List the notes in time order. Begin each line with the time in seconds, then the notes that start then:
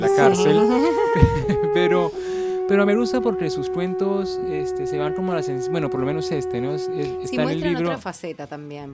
0.00 G4
0.35 G#4
0.71 A#4
1.41 G#4
2.13 F#4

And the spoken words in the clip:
la Sí. cárcel. pero pero me gusta porque sus cuentos este, se van como a la sen- bueno por lo menos este no Es- es- Sí, está en el muestran libro otra faceta también,